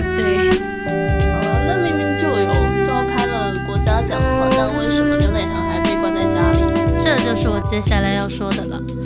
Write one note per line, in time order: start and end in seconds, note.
0.00 0.56 F#4
0.56 4.09 G4
4.10 4.69 C4
4.70 5.28 D4
5.28 7.62 E4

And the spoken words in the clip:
对。好了，那明明就有召开了国家讲话，那为什么牛奶糖还被关在家里？这就是我接下来要说的了。